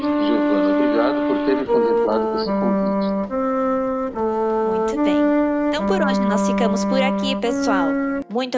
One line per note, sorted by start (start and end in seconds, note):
0.00 1.64 D4
1.67 2.08 A#3
2.08 2.45 A3
2.45 3.27 G3
3.28 4.11 C4
4.14 4.94 A3
4.94 5.76 D4
5.78 7.42 G3
7.42 8.22 C#4